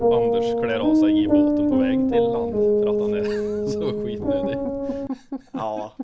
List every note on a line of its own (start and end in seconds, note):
0.00 0.82 A#3
0.82 1.24 D#4
1.28 1.70 D4
1.70 2.11 C4
2.11 2.52 A#3
2.52 4.21 G#3
4.24 5.07 C#4